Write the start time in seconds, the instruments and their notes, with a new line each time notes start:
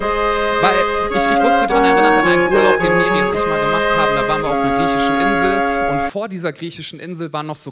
0.00 bassoon G#3, clarinet G#4, oboe C5, flute D#5
1.09 bassoon C#4, oboe C#5, flute F5
1.39 oboe C5
1.67 bassoon A#3, clarinet C#4, oboe C#5, flute F#5
1.95 clarinet D#4
2.21 bassoon F3, clarinet F4, flute G#5
2.50 bassoon D#3, clarinet F#4, oboe C5
2.77 bassoon F3, clarinet G#4, oboe C#5
3.08 bassoon F#3
3.31 bassoon G#3, oboe C5, flute D#5
4.44 bassoon C#4, oboe C#5, flute F5